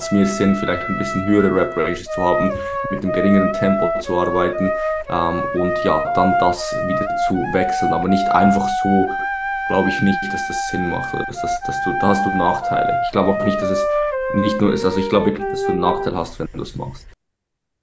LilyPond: \new Staff \with { instrumentName = "flute" } { \time 4/4 \tempo 4 = 119 e''1 | dis''4 cis''4 dis''4 e''4 | cis''4 dis''4 cis''4 dis''4 | f''4 dis''4 f''8 fis''16 gis''16 fis''4 |
f''4 fis''4 g''2~ | g''2~ g''8 f''8 g''4~ | g''4 f''4 dis''4 d''4 | c''4 ais'4 a'8 g'4. | }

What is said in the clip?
es mehr Sinn, vielleicht ein bisschen höhere Rep Ranges zu haben, mit einem geringeren Tempo zu arbeiten ähm, und ja, dann das wieder zu wechseln, aber nicht einfach so glaube ich nicht, dass das Sinn macht oder dass, das, dass du, da hast du Nachteile. Ich glaube auch nicht, dass es nicht nur ist, also ich glaube wirklich, dass du einen Nachteil hast, wenn du es machst.